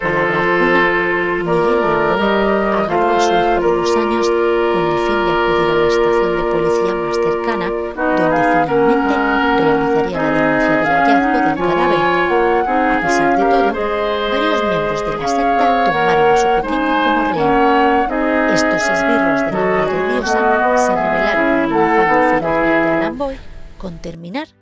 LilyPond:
<<
  \new Staff \with { instrumentName = "flute" } { \time 4/4 \tempo 4 = 83 c''2 d''4 dis''4 | f''4 d''2.~ | d''2. dis''8 f''8 | fis''2 dis''4 f''8 fis''8 |
gis''4 fis''4 f''4 dis''4~ | dis''4 f''4 fis''4 gis''4 | fis''4 dis''4 e''4 dis''8 cis''8 | dis''4 e''4 fis''4 e''4 | }
  \new Staff \with { instrumentName = "oboe" } { \time 4/4 a'2 ais'2 | c''4 ais'2.~ | ais'2. fis'8 gis'8 | ais'2 gis'2 |
cis''4. gis'4 ais'8 c''4~ | c''4 cis''2 c''4 | cis''4 gis'2 a'8 gis'8 | fis'4 gis'4 a'4 gis'4 | }
  \new Staff \with { instrumentName = "clarinet" } { \time 4/4 f'2. g'4 | f'1~ | f'2. dis'4 | cis'2 dis'4 cis'8 dis'8 |
f'4. dis'8 f'8 g'8 gis'4~ | gis'2 ais'4 dis'4 | cis'4 dis'4 cis'4 fis'4 | b4. e'4 dis'8 e'4 | }
  \new Staff \with { instrumentName = "bassoon" } { \time 4/4 f2 ais8 a8 g4 | a4 ais2.~ | ais2. b4 | ais8 gis8 ais4 c'4 cis'4 |
f4 ais8 c'8 cis'4 gis4~ | gis4 cis'8 c'8 ais4 gis4 | ais4 c'4 cis'4 fis8 gis8 | a8 b8 gis8 cis'8 a8 b8 e4 | }
>>